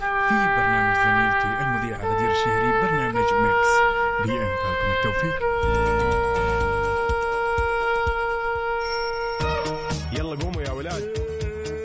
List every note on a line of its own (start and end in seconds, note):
0.00 1.98 G4
2.02 3.13 A4
3.13 4.26 A#4
4.27 5.40 C5
5.40 9.93 A#4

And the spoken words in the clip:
في برنامج زميلتي المذيعة غدير الشهري برنامج Mix PM فالكم التوفيق. يلا قوموا يا ولاد.